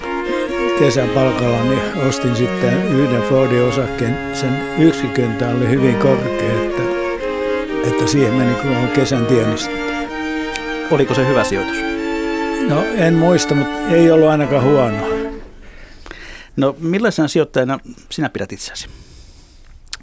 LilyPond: <<
  \new Staff \with { instrumentName = "violin" } { \time 4/4 \tempo 4 = 125 ais'8 c''8 cis''4 dis''2 | f''8 dis''2~ dis''8 f''4~ | f''1 | dis''2 cis''4 c''4 |
ais'4 f''2 dis''4 | f''4 g''2 a''4 | g''4 a''4. g''8 fis''4~ | fis''2 e''2 | }
  \new Staff \with { instrumentName = "violin" } { \time 4/4 f'4 ais'4 gis'8 ais'8 c''4 | cis''2 c''4 cis''4 | gis'1 | ais'4 c''4 ais'4 gis'4 |
g'4 c''4 ais'8 gis'8 fis'4 | ais'2. c''4 | ais'8 a'2.~ a'8~ | a'2 b'4 a'4 | }
  \new Staff \with { instrumentName = "viola" } { \time 4/4 cis'8 dis'8 f'4 dis'4 gis'4~ | gis'4 ais'4 gis'2 | cis'1 | ais4 f'2 dis'4~ |
dis'2 d'4 ais4 | d'4 dis'2. | e'2. d'4~ | d'2. cis'4 | }
  \new Staff \with { instrumentName = "cello" } { \time 4/4 ais2 c'4 gis4 | cis'4 fis4 gis4 cis4~ | cis2. cis'4 | g4 gis4 ais4 c'8 cis'8 |
dis'4 gis4 ais4 dis4 | ais4 dis'4 ais4 c'4 | cis'2. d'4~ | d'2 gis4 a4 | }
>>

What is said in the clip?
kesäpalkalla niin ostin sitten yhden Fordin osakkeen. Sen yksiköntä oli hyvin korkea, että, että siihen meni koko kesän tienistit. Oliko se hyvä sijoitus? No en muista, mutta ei ollut ainakaan huono. No millaisena sijoittajana sinä pidät itseäsi?